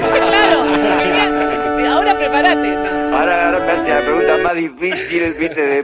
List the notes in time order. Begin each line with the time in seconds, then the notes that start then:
0.00 C#4 E4 A4 E5
0.60 D4 F#5
3.54 C#4 E4
3.82 B3 F#4 D5
4.15 A3 C#5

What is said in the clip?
claro, ahora prepárate. Ahora, ahora me hace la pregunta más difícil ¿viste?